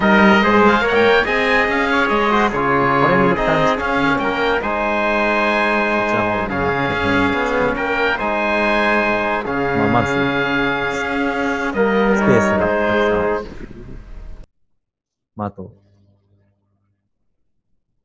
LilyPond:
<<
  \new Staff \with { instrumentName = "oboe" } { \time 4/4 \tempo 4 = 143 dis''4. f''8 fis''16 g''8. gis''4 | f''4 dis''4 cis''2 | dis''4 f''4 g''4 gis''4~ | gis''2.~ gis''8 f''8~ |
f''2~ f''8 g''4 gis''8~ | gis''2~ gis''8 f''4.~ | f''1 | dis''4 cis''4 c''2 | }
  \new Staff \with { instrumentName = "trumpet" } { \time 4/4 ais'4 c''4 cis''4 dis''4~ | dis''8 cis''4 c''8 gis'2~ | gis'2 ais'4 c''4~ | c''2.~ c''8 gis'8~ |
gis'2~ gis'8 ais'4 c''8~ | c''2~ c''8 gis'4.~ | gis'1 | ais'2 gis'2 | }
  \new Staff \with { instrumentName = "trombone" } { \time 4/4 dis'4 gis'4 ais'4 gis'4~ | gis'4. fis'8 f'2 | dis'4 cis'2 dis'4~ | dis'2.~ dis'8 cis'8~ |
cis'2.~ cis'8 dis'8~ | dis'2~ dis'8 cis'4.~ | cis'1 | ais4 dis'2. | }
  \new Staff \with { instrumentName = "cello" } { \time 4/4 g4 gis4 ais4 c'4 | cis'4 gis4 cis2 | c'4 cis'4 ais4 gis4~ | gis2.~ gis8 cis8~ |
cis8 cis'4 b4 ais4 gis8~ | gis2~ gis8 cis4.~ | cis2 cis'2 | g2 gis2 | }
>>